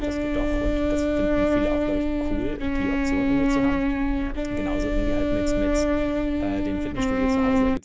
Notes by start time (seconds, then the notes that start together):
0.00 D4
2.58 C#4
4.35 D4
6.94 C4